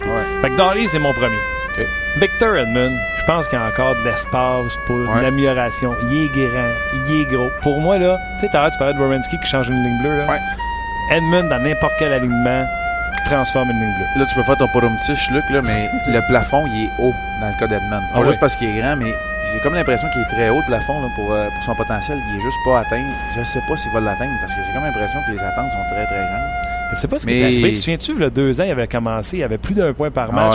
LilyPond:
\new Staff \with { instrumentName = "trumpet" } { \time 4/4 \tempo 4 = 71 g'4 c''4 d''4 e''4 | d''4 cis''2 d''4~ | d''4 fis''2~ fis''8 g''8~ | g''8 ais''4 dis''4 f''4 g''8~ |
g''2~ g''8 f''4 g''8~ | g''2~ g''8 dis''4 f''8 | g''8 gis''2 ais''8 gis''4~ | gis''4 g''4 f''2 | }